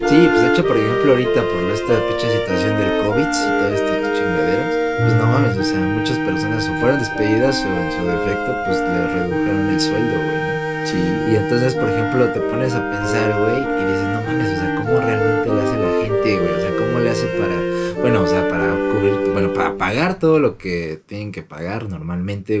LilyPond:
<<
  \new Staff \with { instrumentName = "clarinet" } { \time 4/4 \tempo 4 = 97 f''4 dis''2 d''4 | dis''4 f''4 dis''8 f''4.~ | f''4 g''2.~ | g''4 f''2 g''4~ |
g''2. f''4 | dis''8 f''2~ f''8 g''4 | f''4 dis''4 d''4 c''4~ | c''4 d''4 b'2 | }
  \new Staff \with { instrumentName = "viola" } { \time 4/4 f'4 ais'4 c''4. ais'8~ | ais'8 a'8 ais'2.~ | ais'1 | c''2 ais'2~ |
ais'1~ | ais'4 c''4 ais'2 | a'4 g'8 a'8 ais'2~ | ais'4 a'4 g'2 | }
  \new Staff \with { instrumentName = "clarinet" } { \time 4/4 d'4 g'4 f'2 | dis'4 d'4 dis'2 | d'4 dis'2.~ | dis'2 d'4 dis'4~ |
dis'2. d'4 | dis'2 d'4 dis'8 d'8 | c'8 d'8 dis'8 f'8 g'2 | f'4 d'2. | }
  \new Staff \with { instrumentName = "tuba" } { \time 4/4 ais8 a8 g4 a4 ais4 | c'4 ais8 gis8 g8 gis8 ais4 | ais,4 dis2 dis'8 d'8 | c'8 ais8 gis4 ais4 dis4~ |
dis2. ais4 | g4 gis4 ais4 dis4 | a8 ais8 c'4 g8 f8 e4 | f4 fis4 g2 | }
>>